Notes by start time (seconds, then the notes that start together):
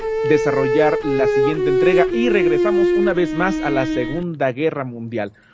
0.00 A4
1.02 G#4
1.55 F#4
2.09 F4
3.14 D#4